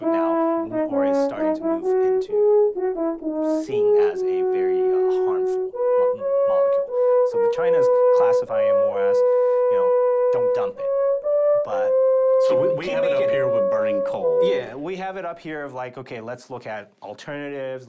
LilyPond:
\new Staff \with { instrumentName = "horn" } { \time 4/4 \tempo 4 = 131 e'4. dis'8 cis'4 dis'8 e'8 | fis'4 gis'4 fis'8 e'8 dis'4 | gis'4 fis'2.~ | fis'8 b'4 cis''4. b'4 |
ais'8 b'2 cis''4 b'8~ | b'2.~ b'8 cis''8~ | cis''8 d''4 c''2~ c''8 | cis''2. b'4 | }